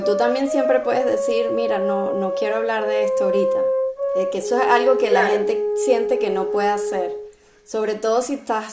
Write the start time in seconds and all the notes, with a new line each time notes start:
0.00 D5
0.43 D#5
0.82 C#5
2.76 C5
3.96 C#5
4.39 G#4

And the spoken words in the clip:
tú también siempre puedes decir, mira, no, no quiero hablar de esto ahorita, que eso es algo que la gente siente que no puede hacer. Sobre todo si estás